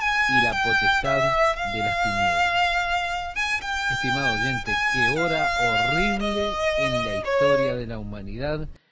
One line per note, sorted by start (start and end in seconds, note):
0.00 0.52 G#5
0.52 1.03 G5
1.04 1.55 E5
1.55 3.35 F5
3.35 3.60 G#5
3.61 4.64 G5
4.66 5.15 G#5
5.15 6.19 F5
6.20 7.23 D#5
7.25 7.76 C#5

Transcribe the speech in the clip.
y la potestad de las tinieblas. Estimado oyente, qué hora horrible en la historia de la humanidad